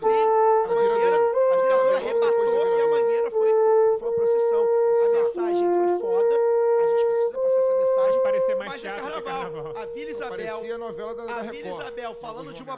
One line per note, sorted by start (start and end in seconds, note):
0.02 0.68 A4
0.68 1.33 A#4
1.33 2.00 C5
2.01 3.32 A#4
3.32 3.98 A4
4.02 5.34 A#4
5.34 6.00 F4
6.00 7.33 A#4
7.34 8.66 C5
8.66 12.64 A#4